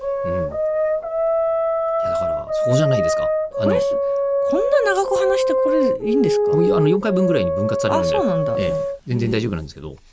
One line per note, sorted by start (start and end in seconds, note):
0.00 0.50 C#5
0.51 1.01 D#5
1.02 2.47 E5
2.47 3.47 D#5
3.51 5.01 C#5
5.02 6.00 C5
6.00 7.00 G#4
7.01 9.00 C#5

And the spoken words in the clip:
うん。いやだからそうじゃないですか。これすこんな長く話してこれいいんですか？いやあの4回分ぐらいに分割されるんで。あそうなんだ。ええ。全然大丈夫なんですけど、